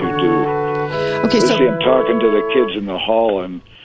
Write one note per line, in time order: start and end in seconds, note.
0.00 0.92 D3
0.00 0.90 F#4
0.00 0.90 A4
0.00 0.45 C#5
0.46 1.83 B4
0.90 1.36 G#3
0.90 2.72 E4
0.90 2.27 B4
1.36 1.81 E3
1.82 2.73 A3
1.82 2.75 C#5
2.28 2.73 A4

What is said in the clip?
you do. Okay, Let's so see, I'm talking to the kids in the hall, and